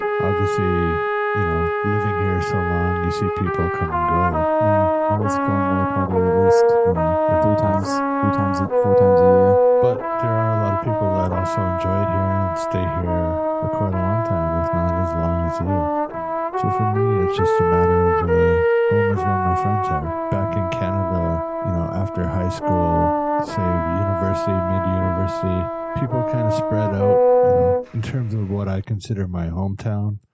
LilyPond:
\new Staff \with { instrumentName = "trombone" } { \time 4/4 \tempo 4 = 69 gis'1 | g'8 f'8 dis'4 cis'4 ais4 | dis'4 cis'4 b4. e'8~ | e'8 dis'8 e'2 dis'4 |
e'2 d'8 e'8 fis'8 g'8 | a'4 ais'4 fis'4 e'4~ | e'2 d'4 e'4~ | e'2 dis'4 b4 | }